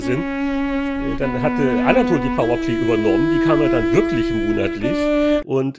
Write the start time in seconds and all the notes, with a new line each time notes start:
0.01 C#4
1.21 B3
2.40 E4
4.82 D4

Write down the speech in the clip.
Sinn. Äh, dann hatte Anatol die Powerplay übernommen, die kam ja dann wirklich monatlich und